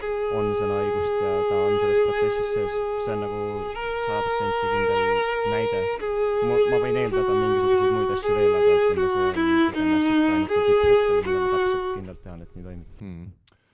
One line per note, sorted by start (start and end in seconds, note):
0.00 3.74 G#4
3.74 5.99 A#4
5.99 7.11 G#4
7.11 8.22 F#4
8.22 8.96 G#4
8.96 9.34 F#4
9.35 9.73 E4
9.73 10.48 D#4
10.48 11.23 G#4
11.25 12.00 F#4